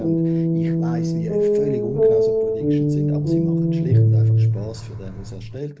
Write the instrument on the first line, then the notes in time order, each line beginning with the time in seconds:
tuba
0.00 E3
1.28 G#3
1.95 A3
2.60 D3
3.24 E3
3.89 A2